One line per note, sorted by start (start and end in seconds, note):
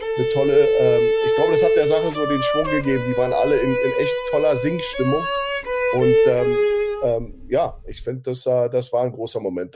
0.00 2.12 A4
2.14 2.65 D5
2.65 2.83 C5
2.83 4.93 B4
4.93 5.63 C#5
5.65 5.99 B4
5.99 6.34 A4
6.37 7.08 G#4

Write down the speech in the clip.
eine tolle, ähm, ich glaube, das hat der Sache so den Schwung gegeben. Die waren alle in, in echt toller Singstimmung. Und ähm, ähm, ja, ich finde, das, äh, das war ein großer Moment.